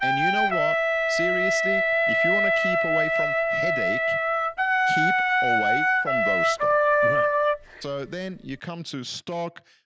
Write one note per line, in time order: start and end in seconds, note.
0.00 0.50 G5
0.50 4.54 E5
4.57 6.06 F#5
6.06 6.56 E5
6.59 7.60 D5